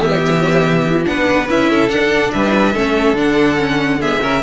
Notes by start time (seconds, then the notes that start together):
0.00 E3 B3 G4 E5
1.04 B3 D4 B4 F#5
1.49 C#4 E4 E5
1.70 A4
1.89 D4 F#5
2.32 G3 B4 E5
2.73 A3 C#4 A4
3.13 D3 D4 F#5
3.56 C#4
4.00 B3 G#4 E5
4.20 C#3 C#4 A#4